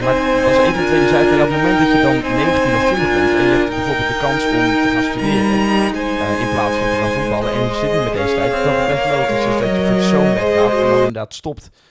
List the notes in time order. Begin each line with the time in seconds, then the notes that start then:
0.00 C4 D#4 C5 G#5
0.73 D4 F4 A#4
1.48 D#4 G5
2.21 C4 C5 G#5
2.95 D4 F4 A#4
3.68 D#4 G5
5.18 G3 A#5
5.92 G#3 C5 G#5
7.41 G#4 D#5
8.16 C#4 C#5 F5
8.51 C4
8.92 A#3 A#4
9.28 G#3
9.62 F#3 D#5
10.37 G#3 G#4 C5
10.73 F#4